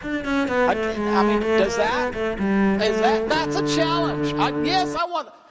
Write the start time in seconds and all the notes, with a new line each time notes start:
0.02 D4
0.24 C#4
0.48 B3
0.72 A3
0.95 G#3
1.42 A3
1.64 A#3
1.89 B3
2.13 A3
2.39 G3
2.79 A3
3.34 D3